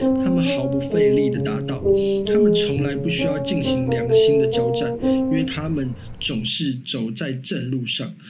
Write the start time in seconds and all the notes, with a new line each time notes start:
0.00 C4
0.44 C#4
0.90 G#3
1.33 C#3
1.83 G3
2.25 G#3
2.75 C#3
3.18 C#4
3.65 C4
3.88 A#3
4.08 A3
4.53 A#3
5.02 C4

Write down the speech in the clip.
他们毫不费力地达到。他们从来不需要进行良心的交战，因为他们总是走在正路上。